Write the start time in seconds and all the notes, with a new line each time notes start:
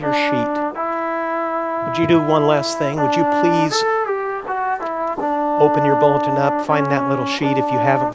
0.02 D4
0.74 E4
2.96 D4
3.70 A4
4.06 G4
4.47 F#4
4.80 E4
5.20 D4
6.67 C#4
7.42 D4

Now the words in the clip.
your sheet, would you do one last thing? Would you please open your bulletin up, find that little sheet if you haven't